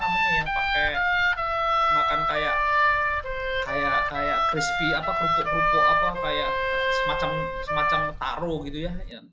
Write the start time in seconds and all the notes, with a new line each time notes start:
0.00 A5
0.45 G5
0.93 F5
1.36 E5
2.34 D5
3.24 C5
3.66 D5
4.14 E5
4.55 F5
5.02 E5
5.45 D5
6.14 C5
7.66 D5